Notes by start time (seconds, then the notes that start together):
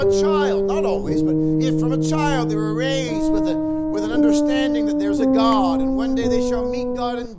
0.00 G3
1.06 D#3
3.06 D#4
4.13 D4
5.16 C4
6.22 B3